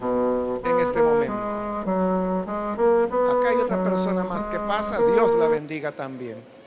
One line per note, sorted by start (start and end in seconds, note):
0.00 0.58 B2
0.62 0.93 B3
0.94 1.25 A#3
1.27 1.85 G#3
1.85 2.46 F#3
2.46 2.76 G#3
2.76 3.07 A#3
3.10 3.69 B3
3.69 4.30 F#3
4.33 4.95 G#3
4.96 5.58 A#3